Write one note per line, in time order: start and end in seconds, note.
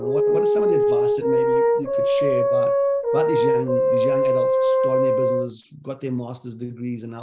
0.00 1.21 G#4
1.21 1.82 A#4
1.84 3.03 C#5
3.03 3.64 A#4
3.66 5.50 C5